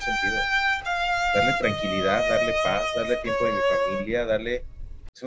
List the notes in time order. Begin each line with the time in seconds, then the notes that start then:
0.00 G5
0.84 F5
1.62 D#5
3.25 C#5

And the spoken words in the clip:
sentido. Darle tranquilidad, darle paz, darle tiempo de mi familia, darle, eso